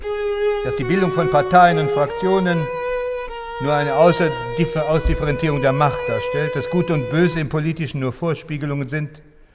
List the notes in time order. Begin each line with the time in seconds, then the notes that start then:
0.02 G#4
0.81 F#4
1.67 G#4
2.07 A#4
2.47 B4
3.28 A#4
4.92 B4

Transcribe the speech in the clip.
dass die Bildung von Parteien und Fraktionen nur eine Ausdifferenzierung der Macht darstellt, dass Gute und Böse im Politischen nur Vorspiegelungen sind